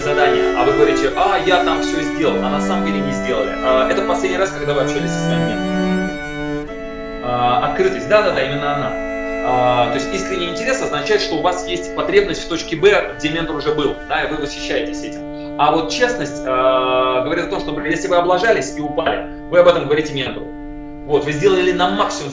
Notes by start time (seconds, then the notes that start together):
0.00 C#4 F#4 A4 E5
0.56 E4 G4
1.09 D4 F#4 F#5
2.22 G3 B4 E5
3.33 A3 C#4 A4
4.41 D3 D4 F#5
4.97 E3
5.52 F#3
6.11 D3
6.66 A3 C#4 E5
12.76 D4 F5
14.99 D3
21.14 D4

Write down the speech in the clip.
задание, а вы говорите, а, я там все сделал, а на самом деле не сделали. А, это последний раз, когда вы общались со своим ментором. А, открытость, да-да-да, именно она. А, то есть искренний интерес означает, что у вас есть потребность в точке Б, где ментор уже был, да, и вы восхищаетесь этим. А вот честность говорит о том, что если вы облажались и упали, вы об этом говорите ментору. Вот, вы сделали на максимум